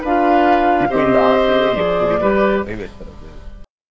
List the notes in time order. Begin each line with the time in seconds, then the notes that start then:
0.00 D4 F4 B4 F5
0.88 C4 G4 C5 D#5
1.75 F3 G#4 D5
2.20 G3 G4 B4